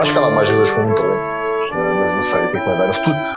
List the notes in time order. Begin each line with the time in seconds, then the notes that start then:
0.00 D3 F4 A4 D5
0.44 G3 F#4
0.87 A3 E4 C#5
1.69 B3 D4 G4 D5
2.11 F#4
2.52 C#4 E4 G5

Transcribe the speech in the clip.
Acho que há lá mais jogadores com um talento, mas- não sei o que é que vai dar no futuro.